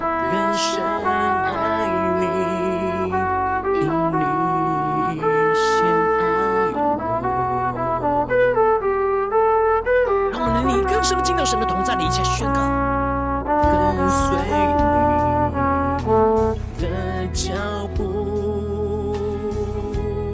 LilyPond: \new Staff \with { instrumentName = "trombone" } { \time 4/4 \tempo 4 = 116 e'2 fis'4 e'4~ | e'2 fis'4 g'8 e'8 | fis'2 a'2~ | a'4 d'8 e'8 fis'4 e'8 d'8 |
b'8 a'8 g'4 a'4 b'8 g'8 | e'8 fis'16 g'16 fis'2. | cis'2 d'4 cis'4 | d'2 cis'4 a4 | }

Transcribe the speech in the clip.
更深爱你，深的进到神的同在里，一起宣告，跟随你的脚步，